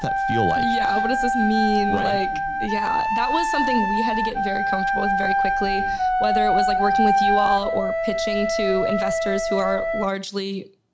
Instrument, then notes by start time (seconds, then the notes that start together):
flute
0.00 G5
2.66 A5
4.34 G5
5.97 F#5
6.77 G5
7.61 E5